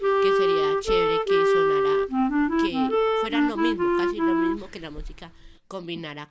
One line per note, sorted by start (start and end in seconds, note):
0.00 0.83 G4
0.84 1.25 A4
1.26 2.08 G4
2.08 2.29 C4
2.29 2.48 D4
2.48 2.69 E4
2.70 2.89 C4
2.89 3.29 A4
3.29 3.50 D4
3.54 3.75 E4
3.75 4.14 F4
4.14 4.56 E4